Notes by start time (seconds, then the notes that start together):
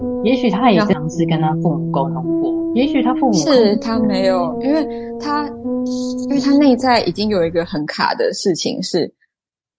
0.00 B3
1.12 E3
2.23 E4
2.80 D#4
3.36 C#4
3.94 B3
4.50 A#3
5.63 B3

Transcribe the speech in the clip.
也许他也尝试跟他父母沟通过，也许他父母是他没有，因为他因为他内在已经有一个很卡的事情是，